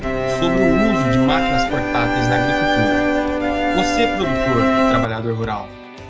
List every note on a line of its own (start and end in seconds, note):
0.00 0.82 C3
0.00 1.68 C4
0.00 5.05 G4
0.00 1.28 E5
0.82 1.67 C4
1.28 1.70 F5
1.68 4.20 B3
1.68 4.22 D4
1.68 3.39 G5
3.40 4.22 F5
4.20 5.04 C4
4.20 5.05 C4
4.20 5.05 E5